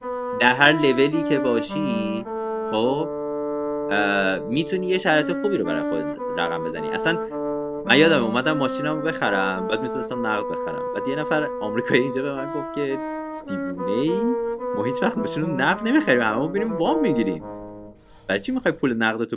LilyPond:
\new Staff \with { instrumentName = "bassoon" } { \time 4/4 \tempo 4 = 107 b4 e'4 d'4 g4 | a4 d2.~ | d4 cis'4 d'4 b4 | a4 d4 g4 c'4~ |
c'8 b8 a4 b2~ | b2 e'4 dis'4 | cis'8 b8 ais4 b4 e8 fis8 | gis4 cis8 dis16 e16 dis4 gis,4 | }